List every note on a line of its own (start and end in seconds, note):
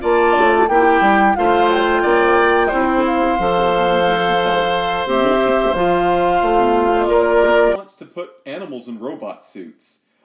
0.00 0.36 A#3
0.00 0.67 F4
0.00 0.68 D5
0.00 0.68 A5
0.37 0.68 A3
0.68 1.00 A#3
0.68 1.35 E4
0.68 1.37 G4
0.68 1.35 G5
1.00 1.34 G3
1.35 2.04 A3
1.35 2.70 F4
1.35 2.02 C5
1.35 1.69 F5
1.70 3.05 G5
2.02 2.71 A#3
2.02 2.67 D5
2.67 3.38 C4
2.67 3.38 E4
2.67 7.05 C5
3.05 5.08 F5
3.38 5.05 F3
3.38 5.06 A4
5.05 5.72 C4
5.05 5.74 G4
5.05 5.73 E5
5.73 6.41 F3
5.73 7.75 F4
5.73 7.08 F5
6.41 7.07 A3
7.07 7.75 A#3
7.07 7.75 A#4
7.07 7.75 D5